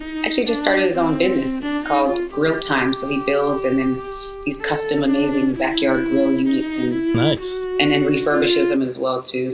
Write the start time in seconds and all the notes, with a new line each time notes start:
0.00 D#4
0.46 D4
0.93 C4
1.62 D4
1.83 D#4
2.06 F4
2.30 G4
4.60 A4
5.06 D4
5.56 E4
6.45 D#4
6.91 E4
7.38 F#4
8.30 F4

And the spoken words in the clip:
actually just started his own business. It's called Grill Time. So he builds and then these custom, amazing backyard grill units and nice, and then refurbishes them as well too.